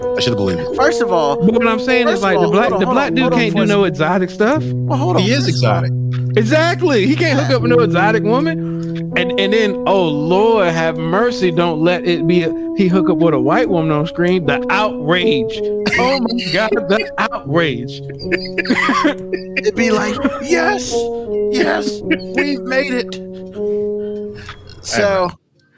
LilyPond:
\new Staff \with { instrumentName = "tuba" } { \time 4/4 \tempo 4 = 79 b4 ais4 b8 ais8 gis8 fis8 | e4 fis4 b,2~ | b,2 e2 | b1 |
e'4 dis'4 cis'4 b4 | a8 gis8 fis4 cis'4 cis4 | fis2 b8 cis'8 b8 ais8 | gis4 fis2 gis4 | }